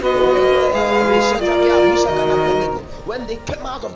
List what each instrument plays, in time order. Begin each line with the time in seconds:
0.00 cello B3, viola F#4, saxophone B4, violin D#5
0.37 cello A#3
0.73 cello G#3, viola G#4, violin F5
1.39 cello A#3, viola F4, saxophone A#4, violin D5
2.06 cello D#3, viola F#4, violin D#5